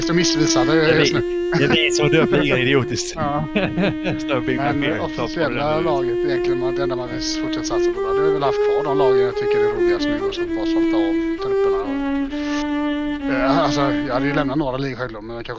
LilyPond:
\new Staff \with { instrumentName = "viola" } { \time 4/4 \tempo 4 = 132 e'2 f'2~ | f'2. dis'4~ | dis'1~ | dis'8 f'2. dis'8~ |
dis'4 f'8 g'4 gis'4 g'8~ | g'8 gis'4 f'8 d'8 g'16 f'16 e'4~ | e'4 g'4 cis'4 d'4~ | d'4 cis'4 d'4 cis'4 | }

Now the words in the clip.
så missvisande Det är är som har döpt ligan idiotiskt. Ja. Men officiella laget egentligen, det enda man vill fortsätta satsa på då. Det har väl haft kvar de lagen jag tycker är roligast nu och så bara sålt av trupperna. Och, alltså, jag hade ju lämnat några ligor själv men jag kanske